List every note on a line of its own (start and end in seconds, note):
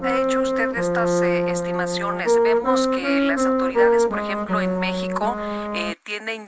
0.00 0.74 C4
0.76 2.24 F3
2.24 2.61 A#3
2.63 3.00 C4
3.01 3.34 C#4
3.34 3.71 C4
3.74 4.09 A#3
4.09 4.46 G#3
4.47 5.21 F#3
5.21 5.93 G#3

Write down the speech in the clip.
ha hecho usted estas eh, estimaciones? Vemos que las autoridades, por ejemplo, en México, tienen